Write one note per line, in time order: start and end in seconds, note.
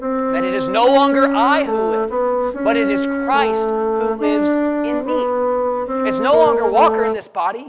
0.00 0.81 C4
0.81 1.65 C#4
1.65 2.07 A3
2.09 2.52 B3
2.53 3.32 C#4
3.32 4.17 A3
4.19 5.04 D4
5.05 5.87 B3
5.87 6.29 C4
6.30 6.71 A#3
6.71 7.14 A3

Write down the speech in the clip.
that it is no longer I who live, but it is Christ who lives in me. It's no longer Walker in this body.